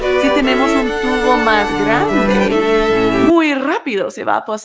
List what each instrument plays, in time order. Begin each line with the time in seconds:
0.00 cello B3, viola F#4, violin B4 D5
0.22 viola G4
0.42 cello C#4, viola F#4, violin A4 E5
0.62 viola E4
0.82 cello D4, viola D4, violin F#5
1.70 cello D3
2.07 cello G3, violin B4 E5
2.30 violin F#5
2.39 violin G5
2.49 cello A3, violin A4 E5
2.90 cello A2, viola C#4
3.12 violin G4